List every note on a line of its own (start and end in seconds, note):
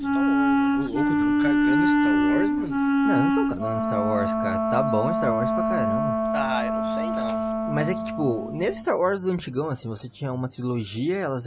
0.00 0.88 C#4
0.92 2.67 D4
2.67 3.55 C#4
3.56 8.86 A3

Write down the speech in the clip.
Star Wars, né? Ô louco, tão cagando Star Wars, mano? Não, não estão cagando Star Wars, cara. Tá bom Star Wars pra caramba. Ah, eu não sei não. Mas é que, tipo, nem Star Wars do antigão, assim, você tinha uma trilogia, elas